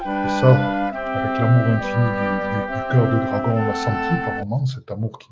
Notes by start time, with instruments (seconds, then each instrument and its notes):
0.00 bassoon G3, clarinet D4, oboe B4, flute G5
0.48 flute F5
0.91 clarinet C4, bassoon C4, oboe G4, flute E5
1.77 clarinet G3, bassoon B3, flute D5
2.67 bassoon C4, clarinet C4, flute E5
3.54 bassoon A3, oboe A4, flute F#5